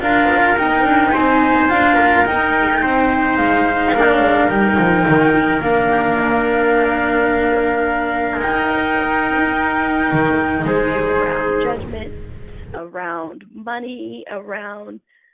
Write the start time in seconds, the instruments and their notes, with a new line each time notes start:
0.00 double bass D4, cello F4, trumpet A#4, flute F5
0.57 double bass D#4, cello D#4, flute G5
0.84 double bass D4
1.13 double bass C4, trumpet C5, flute G#5
1.69 double bass D4, cello F4, flute F5
1.95 trumpet A#4
2.25 cello D#4, double bass D#4, flute G5
2.81 double bass C4, trumpet C5
3.37 double bass G#3, flute F5
3.94 double bass A#3, cello D4, trumpet A#4
4.20 double bass G#3
4.48 double bass G3, cello D#4, flute G5
4.78 double bass F3
5.07 double bass D#3
5.61 double bass A#3, cello D4, flute F5
8.41 cello D#4, double bass D#4, flute G5
10.12 double bass D#3
10.64 double bass G#3, trumpet G#4, flute C5